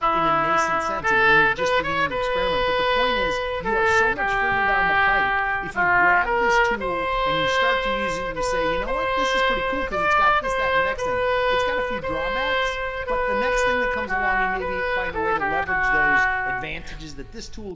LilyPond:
\new Staff \with { instrumentName = "oboe" } { \time 4/4 \tempo 4 = 115 e'2 a'4 b'8 cis''8 | b'2. a'4 | g'2. f'4 | ais'4 c''2. |
b'4 c''2 d''4 | c''4 b'2 c''4~ | c''4 b'2 fis'4 | b'4 a'8 g'8 fis'2 | }